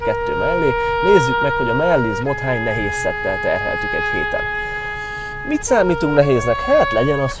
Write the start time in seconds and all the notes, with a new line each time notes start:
0.00 A#4
2.25 G#4
5.67 A#4
6.20 C#5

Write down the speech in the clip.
kettő mellé. Nézzük meg, hogy a mellizmot hány nehéz szettel terheltük egy héten. Mit számítunk nehéznek? Hát legyen az,